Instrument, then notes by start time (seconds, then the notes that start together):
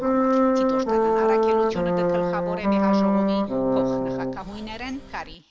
bassoon
0.00 C4
0.85 A3
1.73 F3
2.61 G3
3.47 C3